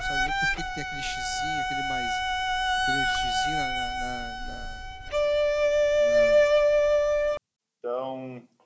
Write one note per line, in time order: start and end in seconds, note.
0.00 0.28 F#5
0.28 0.56 G5
0.57 5.09 F#5
5.11 7.37 D5